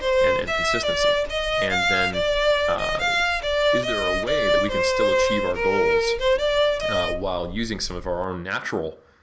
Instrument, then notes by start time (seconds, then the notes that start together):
violin
0.00 C5
0.47 E5
0.83 D5
1.29 D#5
1.69 F5
2.13 D5
2.78 D#5
2.99 F5
3.42 D5
3.82 D#5
4.26 D5
4.68 C5
5.54 A#4
6.18 C5
6.38 D5
6.79 D#5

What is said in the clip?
and, and consistency? And then uh, is there a way that we can still achieve our goals uh, while using some of our own natural